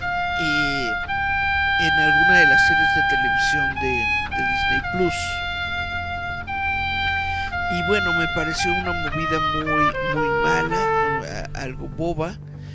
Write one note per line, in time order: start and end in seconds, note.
0.00 1.07 F5
1.07 3.75 G5
3.75 4.29 G#5
4.30 4.83 G5
4.83 6.43 F5
6.47 7.51 G5
7.51 8.57 F5
8.57 8.83 G5
8.83 9.10 F5
9.10 9.64 D#5
9.65 9.92 D5
9.93 10.15 C5
10.15 10.69 A#4
10.69 11.23 A4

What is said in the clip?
eh, en alguna de las series de televisión de, de Disney Plus. Y bueno, me pareció una movida muy, muy mala, algo boba